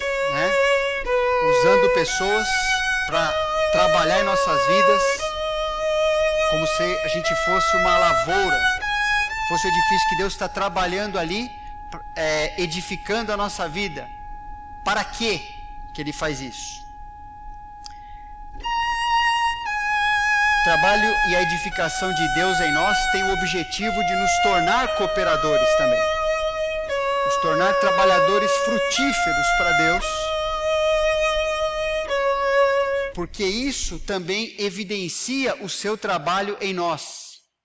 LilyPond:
\new Staff \with { instrumentName = "violin" } { \time 4/4 \tempo 4 = 58 cis''4 b'4 fis''4 dis''4 | cis''4 dis''2 e''4 | fis''8 gis''8 a''4 gis''2~ | gis''1~ |
gis''2 ais''4 gis''4~ | gis''4 fis''2 f''4 | dis''2 cis''2 | f''4 dis''2 cis''4 | }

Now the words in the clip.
Né? Usando pessoas para trabalhar em nossas vidas como se a gente fosse uma lavoura fosse o edifício que Deus está trabalhando ali, é, edificando a nossa vida. Para quê que Ele faz isso? O trabalho e a edificação de Deus em nós tem o objetivo de nos tornar cooperadores também. Nos tornar trabalhadores frutíferos para Deus. Porque isso também evidencia o seu trabalho em nós.